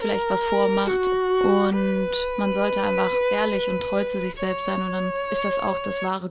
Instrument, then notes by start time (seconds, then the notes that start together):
violin
0.00 A#4
0.87 F#4
1.72 B4
4.36 C#5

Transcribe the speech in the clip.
vielleicht was vormacht, und man sollte einfach ehrlich und treu zu sich selbst sein und dann ist das auch das wahre